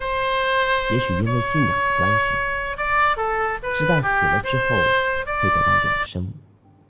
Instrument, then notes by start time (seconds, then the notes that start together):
oboe
0.00 C5
1.25 C#5
2.77 D5
3.16 A4
3.63 B4
4.02 G4
4.43 C5
5.25 D5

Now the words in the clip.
也许因为信仰的关系，知道死了之后会得到永生。